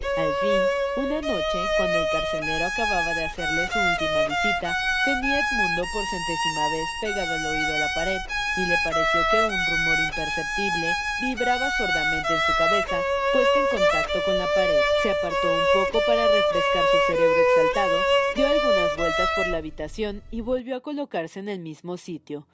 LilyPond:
\new Staff \with { instrumentName = "violin" } { \time 4/4 \tempo 4 = 98 cis''2 dis''2 | gis''4. fis''8 f''8 dis''8 f''8 fis''8~ | fis''8 gis''4 ais''2 fis''8~ | fis''4. gis''4 e''4 fis''8~ |
fis''8 gis''2 fis''4. | e''4 cis''4. d''16 e''16 d''4~ | d''4 cis''4 d''4 cis''4 | b'4 cis''4 d''4 e''4 | }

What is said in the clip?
Al fin, una noche, cuando el carcelero acababa de hacerle su última visita, tenía Edmundo por centésima vez pegado el oído a la pared, y le pareció que un rumor imperceptible vibraba sordamente en su cabeza, puesta en contacto con la pared. Se apartó un poco para refrescar su cerebro exaltado, dio algunas vueltas por la habitación y volvió a colocarse en el mismo sitio.